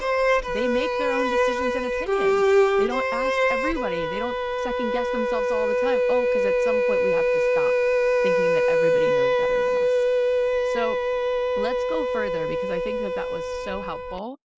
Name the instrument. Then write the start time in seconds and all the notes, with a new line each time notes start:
violin
0.00 C5
0.42 B4
2.06 G4
2.90 C5
3.75 B4